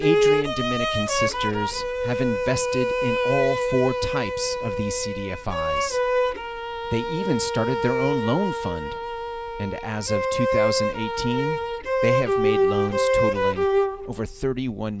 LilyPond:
\new Staff \with { instrumentName = "violin" } { \time 4/4 \tempo 4 = 137 gis'4 dis''4. cis''8 b'8 ais'8 | b'1~ | b'1~ | b'8 cis''4 b'4 ais'4.~ |
ais'1~ | ais'2. c''4~ | c''4 ais'2 c''4 | g'4. c''4 b'8 g'4 | }